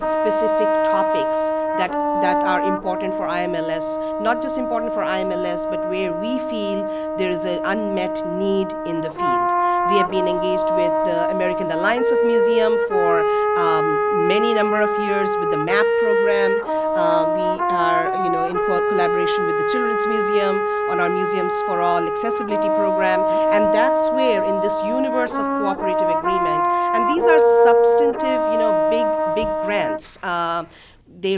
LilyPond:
\new Staff \with { instrumentName = "trombone" } { \time 4/4 \tempo 4 = 64 dis'2 d'4 dis'4~ | dis'1~ | dis'4.~ dis'16 f'4 dis'4~ dis'16~ | dis'8. ais'4 gis'2~ gis'16~ |
gis'8. ais'4 dis'4 f'8 fis'8 gis'16~ | gis'1 | dis'2. cis'8 dis'8 | f'4 ais4 dis'2 | }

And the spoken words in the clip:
specific topics that, that are important for IMLS, not just important for IMLS, but where we feel there is an unmet need in the field. We have been engaged with the American Alliance of Museum for um, many number of years with the MAP program. Uh, we are, you know, in co- collaboration with the Children's Museum on our Museums for All accessibility program, and that's where in this universe of cooperative agreement, and these are substantive, you know, big, big grants. Uh, they